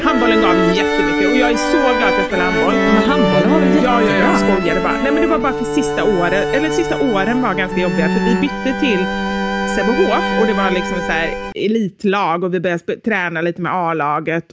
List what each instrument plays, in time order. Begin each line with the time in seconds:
0.00 cello C#4, viola E4, violin A4 E5
0.75 cello D4, viola D4, violin F#5
1.52 cello B3, violin B4 G5
2.29 cello A3, viola C#4, violin A4 F#5
2.66 cello G3, violin E5
3.07 cello F#3, viola D4, violin D5
3.47 violin E5
3.85 cello G3, violin B4
4.60 cello A3, viola C#4, violin A4
5.38 cello D3, viola D4, violin F#5
7.70 cello F#3, violin A5
8.44 cello G3, violin B4 G5